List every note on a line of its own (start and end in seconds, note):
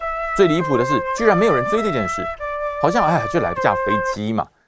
0.00 0.59 E5
0.59 1.17 C5
1.17 1.77 D5
1.77 2.36 E5
2.39 3.56 D5
3.56 4.15 C5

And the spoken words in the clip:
最离谱的是，居然没有人追这件事。好像哎，就来不架飞机嘛，